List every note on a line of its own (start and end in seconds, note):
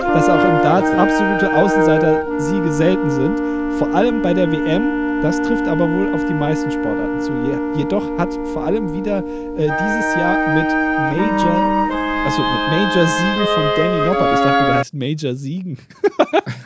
0.00 0.75 F4
0.00 11.89 A#4
0.00 0.74 F5
0.06 0.77 D4
0.75 2.23 D#4
0.75 1.51 D#4
0.75 2.26 G5
1.51 2.24 D#3
2.24 9.65 A#3
2.24 9.66 D4
2.24 9.65 F5
9.65 13.35 D#4
9.65 11.15 D#4
9.65 11.14 G5
11.15 11.87 G3
11.15 11.90 A#5
11.87 14.09 G#3
11.87 14.10 C5
11.87 13.36 G#5
13.35 14.83 G#4
13.35 14.10 D#5
14.10 14.83 C#4
14.10 14.83 C#5
14.10 14.83 F5